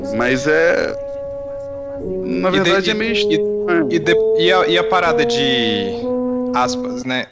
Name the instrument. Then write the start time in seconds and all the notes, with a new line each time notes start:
tuba
0.00 C#4
2.03 F#3
3.04 G#3
4.03 A3
5.04 A#3
6.01 B3